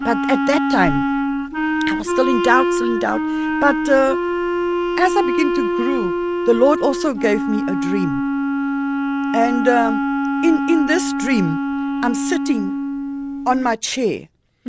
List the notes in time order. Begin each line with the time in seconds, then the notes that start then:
0.00 C#4
1.51 D#4
2.04 F4
3.06 D#4
4.05 F4
7.12 C#4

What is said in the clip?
But at that time, I was still in doubt, still in doubt. But uh, as I began to grow, the Lord also gave me a dream. And um, in in this dream, I'm sitting on my chair